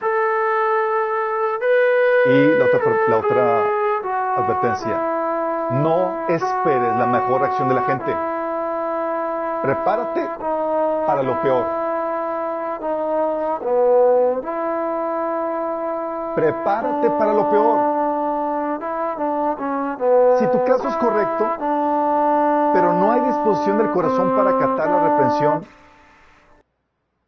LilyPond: \new Staff \with { instrumentName = "trombone" } { \time 4/4 \tempo 4 = 75 a'2 b'4. a'8 | gis'4 fis'4 e'2 | fis'2 e'2~ | e'4 dis'4 e'2 |
dis'4 b4 e'2~ | e'4 d'2~ d'8 e'8 | d'8 cis'8 b4 e'4 d'4~ | d'2 c'4 d'4 | }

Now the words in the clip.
Y la otra, la otra advertencia, no esperes la mejor acción de la gente. Prepárate para lo peor. Prepárate para lo peor. Si tu caso es correcto, pero no hay disposición del corazón para acatar la reprensión,